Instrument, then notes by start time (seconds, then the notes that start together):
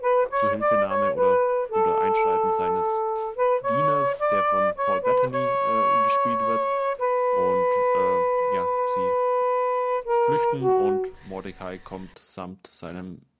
saxophone
0.00 B4
0.29 C#5
0.59 D5
0.87 C#5
1.14 B4
1.69 A4
3.35 B4
3.61 C#5
4.19 D5
4.75 C#5
5.01 B4
5.30 C#5
6.98 B4
10.04 A#4
10.57 F#4